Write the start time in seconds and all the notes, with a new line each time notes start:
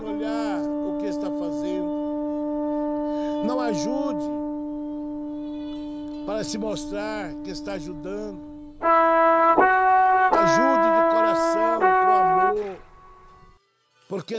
0.00 D4
8.82 E4
9.59 F#4
10.32 E4
11.80 F#4